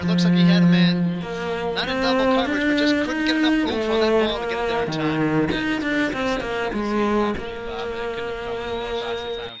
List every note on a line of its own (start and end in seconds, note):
0.02 1.21 F3
1.21 1.82 A#3
1.86 2.45 C4
2.45 3.06 D4
3.06 3.67 D#4
3.70 4.29 A3
4.29 4.87 A#3
4.87 5.48 D#3
5.51 5.81 D#4
5.81 6.12 D4
6.12 6.40 C4
6.40 6.71 A#3
6.73 7.34 G#3
7.37 9.49 A#3